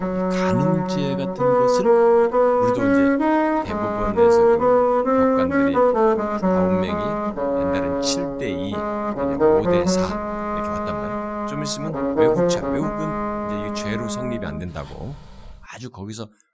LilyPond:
\new Staff \with { instrumentName = "bassoon" } { \time 4/4 \tempo 4 = 131 fis2. b4 | ais4 b4 cis'4 dis'4 | gis4 ais4 b4 c'4 | cis'8 b8 a8 gis8 fis4 gis4 |
cis2. gis4 | cis8 dis8 f8 fis8 gis2~ | gis2 cis8 dis8 f8 cis8 | gis1 | }